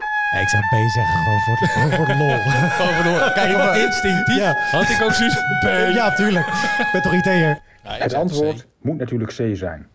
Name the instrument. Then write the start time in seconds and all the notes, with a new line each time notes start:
trumpet
0.00 G#5
0.61 A5
1.89 G#5
3.15 F#5
4.44 G#5
5.06 F#5
6.33 G#5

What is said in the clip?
Ja, ik zou B zeggen, gewoon voor, gewoon voor de lol. Gewoon voor de lol. Kijk of Instinctief Ja. had ik ook zoiets. B. Ja, tuurlijk. Ik ben toch IT'er? Het antwoord moet natuurlijk C zijn.